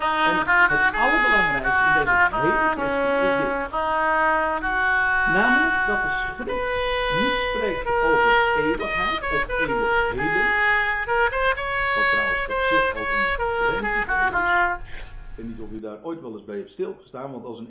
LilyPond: \new Staff \with { instrumentName = "oboe" } { \time 4/4 \tempo 4 = 130 dis'4 f'8 fis'8 gis'4. fis'8~ | fis'8 f'8 dis'4 cis'2 | dis'2 fis'2~ | fis'2 b'2~ |
b'4 ais'2 dis''4 | cis''8 b'8 ais'4 gis'2 | ais'8 c''8 cis''2 c''4 | cis''4 ais'4 gis'8 fis'8 f'4 | }